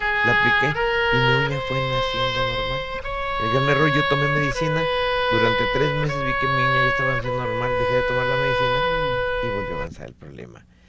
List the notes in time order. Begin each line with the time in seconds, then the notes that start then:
0.00 G#4
0.74 A#4
1.50 C5
3.03 C#5
4.54 B4
6.08 C#5
7.23 B4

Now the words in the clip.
la apliqué y mi uña fue naciendo normal. El gran error, yo tomé medicina, durante tres meses vi que mi uña ya estaba naciendo normal, dejé de tomar la medicina Mm. y volvió a avanzar el problema.